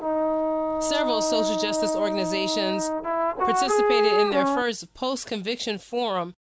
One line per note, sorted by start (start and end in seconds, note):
0.00 3.03 D#4
3.03 3.35 E4
3.39 3.67 F#4
3.67 4.31 G#4
4.31 4.62 C#4